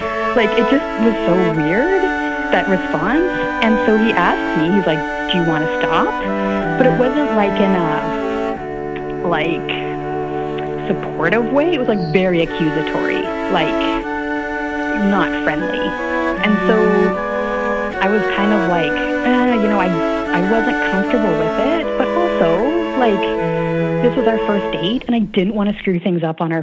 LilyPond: <<
  \new Staff \with { instrumentName = "clarinet" } { \time 4/4 \tempo 4 = 77 e''2 fis''2 | g''2 fis''2 | e''8 fis''16 g''16 e''2 d''4~ | d''1~ |
d''4 e''4 fis''2 | gis''4 a''4 gis''4 fis''4~ | fis''4 e''4 fis''4 e''4 | d''4 cis''4 b'4 cis''4 | }
  \new Staff \with { instrumentName = "flute" } { \time 4/4 cis''8 b'8 a'2. | b'4 a'2 b'4~ | b'8 g'8 a'4. g'8 fis'4~ | fis'1 |
a'1 | b'8 cis''8 d''2 cis''4 | b'4. a'2~ a'8 | b'4 a'4. gis'8 a'4 | }
  \new Staff \with { instrumentName = "cello" } { \time 4/4 a'4 e'4 d'2~ | d'4 e'4 d'2~ | d'2 cis'4 a4~ | a1 |
fis'4 e'4 d'2~ | d'8 e'8 fis'4 b4 fis'8 e'8 | d'4 e'4 d'16 e'16 d'4 cis'8 | e'1 | }
  \new Staff \with { instrumentName = "cello" } { \time 4/4 a8 b8 cis'8 a8 d'4 cis'4 | b4 cis'4 d'4 b4 | g8 e8 a8 g8 a4 d4~ | d1 |
d'4 cis'4 d'2 | b4 fis4 gis4 ais4 | b4 cis'4 d'4 a4 | gis4 a4 e4 a4 | }
>>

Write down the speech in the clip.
Like, it just was so weird, that response. And so he asks me, he's like, do you want to stop? But it wasn't like in a, like supportive way. It was like very accusatory, like not friendly. And so I was kind of like, eh, you know, I I wasn't comfortable with it, but also like this was our first date and I didn't want to screw things up on our